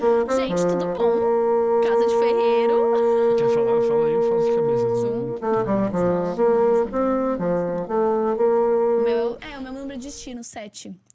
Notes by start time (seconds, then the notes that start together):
0.00 A#3
0.27 C4
0.48 F3
0.97 A#3
5.40 A3
5.65 G3
5.91 F3
6.36 A#3
6.91 C4
7.38 F3
7.87 A3
8.36 A#3